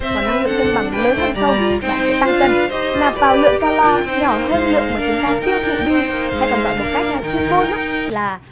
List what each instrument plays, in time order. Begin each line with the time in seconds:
0.00 cello C4, viola C4, violin C5 E5
0.25 violin B4
0.44 viola D4, violin A4 F#5
0.91 cello A#3, violin B4 G5
1.12 cello A3, violin C5
1.34 cello G3, viola G4, violin D5 A#5
1.58 viola F4
1.81 cello C4, viola D#4, violin C5 G5
2.23 cello D4, viola F4, violin F5
2.47 violin B4
2.68 cello D#4, viola G4, violin C5 D#5
2.94 cello F4
3.15 cello G4, violin B4 D5
3.59 cello D#4, violin A#4 G5
3.85 cello D4, viola F4
4.04 cello C4, viola D#4, violin C5
4.27 cello A#3
4.51 cello G#3, violin F5
4.96 cello A#3, viola D4, violin A#4
5.40 viola D#4, cello D#4, violin G5
5.63 cello D4
5.88 cello C4, violin C5
6.10 cello A#3
6.28 cello G#3, violin F5
6.75 cello A#3, viola D4, violin A#4
7.22 cello D#3, viola D#4, violin G5
7.66 cello D#4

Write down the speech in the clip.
còn năng lượng cân bằng lớn hơn không, bạn sẽ tăng cân nạp vào lượng calo nhỏ hơn lượng mà chúng ta tiêu thụ đi hay còn gọi một cách à, chuyên môn á, là